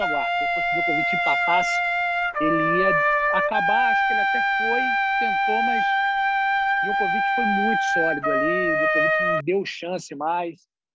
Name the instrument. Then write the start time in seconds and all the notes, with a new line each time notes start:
trumpet
0.00 F5
2.34 D5
3.52 G5
8.22 D#5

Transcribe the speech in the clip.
a guarda. Depois que o Djokovic empatasse, ele ia acabar. Acho que ele até foi, tentou, mas Djokovic foi muito sólido ali. Djokovic não deu chance mais.